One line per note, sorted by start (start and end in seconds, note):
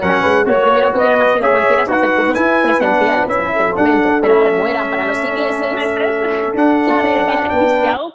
0.00 0.23 F#3
0.00 0.45 C#4
0.00 0.21 A#4
0.00 0.48 F#5
0.21 0.47 G#3
0.21 0.44 B4
0.45 0.94 A#3
0.45 1.38 F#4
0.45 0.92 C#5
0.45 0.96 C#5
0.92 1.40 B3
0.92 1.39 B4
0.92 1.41 D#5
1.40 1.86 C#4
1.40 1.87 G#4
1.40 1.87 C#5
1.40 1.88 E5
1.86 2.33 D#4
1.86 2.34 F#4
1.86 3.51 B4
1.86 2.34 F#5
2.34 2.81 E4
2.34 2.78 E4
2.34 2.80 G#5
2.78 3.25 B3
2.78 3.29 D4
2.78 3.27 F#5
3.26 3.73 C#4
3.26 3.74 E4
3.26 3.75 E5
3.53 7.51 A4
3.74 4.21 D4
3.74 4.22 D4
3.74 4.22 F#5
4.22 6.55 A3
4.22 6.56 C#4
4.22 6.56 E5
6.55 7.00 D4
6.55 7.96 D4
6.55 7.49 F#5
7.00 7.46 C#4
7.49 7.97 B3
7.49 7.97 B4
7.49 7.96 G5